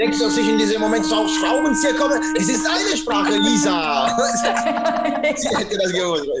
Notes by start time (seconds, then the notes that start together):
0.00 D4
0.74 D#4
3.07 D4
3.83 A#3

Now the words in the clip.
denkst du, dass ich in diesem Moment zu Schraubenzieher komme? Es ist deine Sprache, Lisa. Sie hätte das gewusst.